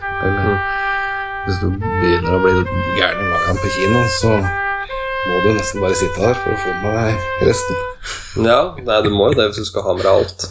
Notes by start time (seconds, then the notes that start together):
0.00 G4
1.81 A4
2.22 A#4
2.64 C5
3.10 D5
3.55 C5
4.20 B4
4.41 G4
4.89 C5
5.74 B4
6.20 G4
7.07 C5
7.49 B4